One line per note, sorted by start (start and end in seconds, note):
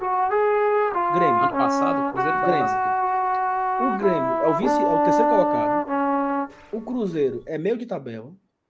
0.00 0.30 F#4
0.30 0.92 G#4
0.94 1.52 F4
1.52 2.13 C#4
2.16 4.01 F#4
4.01 4.63 E4
4.64 5.87 D4
5.87 6.48 C#4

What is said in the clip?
Grêmio. Ano passado, Cruzeiro, Grêmio. O Grêmio é o vice, é o terceiro colocado. O Cruzeiro é meio de tabela.